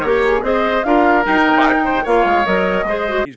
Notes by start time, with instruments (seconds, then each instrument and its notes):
0.00 bassoon A#3, clarinet G4, flute A#4, oboe C#5
0.25 flute G#4
0.41 bassoon C4, clarinet G#4, oboe C5, flute D#5
0.83 bassoon D4, clarinet F4, oboe A#4, flute F5
1.24 clarinet D#4, bassoon D#4, flute G5
1.84 oboe C5
2.03 bassoon A#3, clarinet F4, oboe C#5, flute F5
2.25 bassoon G#3
2.45 bassoon F#3, clarinet A#4, flute D#5
2.83 bassoon G#3, clarinet G#4, oboe C5
3.08 clarinet F#4